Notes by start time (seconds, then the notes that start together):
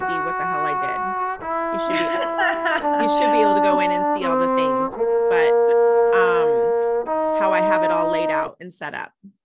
0.00 F#4
1.41 E4
2.81 D4
4.20 C4
4.96 A#3
7.06 D#4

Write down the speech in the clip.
see what the hell I did. You should be you should be able to go in and see all the things, but um how I have it all laid out and set up.